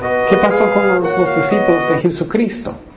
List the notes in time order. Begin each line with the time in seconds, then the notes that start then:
0.00 B3 F#4 B4 D#5
0.26 A#3
0.49 G#3 G#4 F5
1.00 A#3 F#4 C#5 F#5
1.27 F5
1.49 B3 D#5
1.80 B4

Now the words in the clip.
¿Qué pasó con los, los discípulos de Jesucristo?